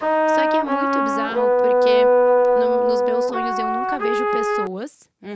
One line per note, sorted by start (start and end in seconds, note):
0.01 0.65 D#4
0.65 1.32 C#4
1.34 3.33 B3
3.33 4.00 F#4
4.00 4.66 G#4